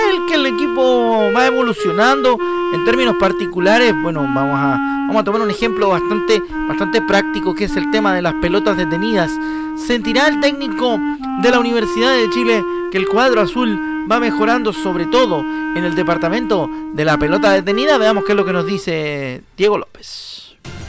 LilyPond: \new Staff \with { instrumentName = "clarinet" } { \time 4/4 \tempo 4 = 102 f'2 ais'4 gis'4 | f'2 dis'4 cis'4~ | cis'4 gis'8 fis'8 f'4 dis'4~ | dis'4 d'4 dis'2~ |
dis'4 d'4 dis'8 d'8 c'4 | f'2 g'8 f'8 dis'4 | d'4 dis'2.~ | dis'4 d'4 g'2 | }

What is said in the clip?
él que el equipo va evolucionando en términos particulares? Bueno, vamos a, vamos a tomar un ejemplo bastante, bastante práctico que es el tema de las pelotas detenidas. ¿Sentirá el técnico de la Universidad de Chile que el cuadro azul va mejorando sobre todo en el departamento de la pelota detenida? Veamos qué es lo que nos dice Diego López.